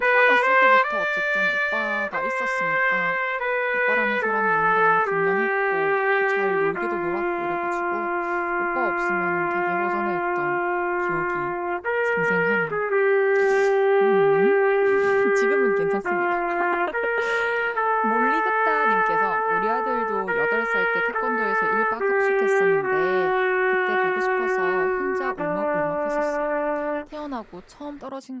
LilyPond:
\new Staff \with { instrumentName = "trumpet" } { \time 4/4 \tempo 4 = 71 b'8 c''8 d''4. c''4. | b'4 a'4 g'2 | f'1~ | f'2 ais'4 gis'16 g'8.~ |
g'2. f'4 | ais'4 a'2. | ais'4 a'4 g'4 fis'4~ | fis'2 d'2 | }